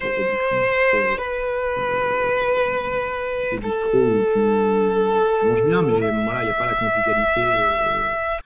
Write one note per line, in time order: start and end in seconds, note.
0.00 1.18 C5
1.18 3.58 B4
3.62 6.01 A4
6.01 8.41 E5